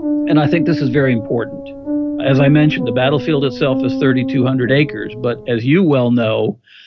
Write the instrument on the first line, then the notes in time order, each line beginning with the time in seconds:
tuba
0.00 D4
0.93 C#4
1.85 D4
2.32 C4
2.77 B3
3.70 C4
4.66 G#3